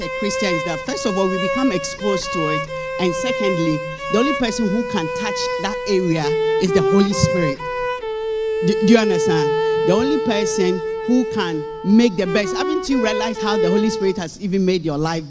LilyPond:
\new Staff \with { instrumentName = "violin" } { \time 4/4 \tempo 4 = 135 c''2 cis''2~ | cis''8 c''8 cis''4 c''2~ | c''4 cis''4 b'2~ | b'2 a'4 g'4 |
c''4 b'4 a'2~ | a'1~ | a'2.~ a'8 g'8 | fis'4 b'4 a'2 | }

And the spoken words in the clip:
a Christian is that, first of all, we become exposed to it. And secondly, the only person who can touch that area is the Holy Spirit. Do, do you understand? The only person who can make the best. Haven't you realized how the Holy Spirit has even made your life